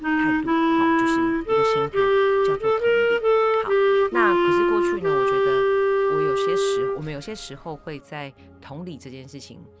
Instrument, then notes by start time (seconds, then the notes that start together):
clarinet
0.00 D#4
0.43 E4
1.44 A4
1.93 G4
2.60 A4
2.80 A#4
3.20 A4
3.66 G4
4.11 F4
5.01 G4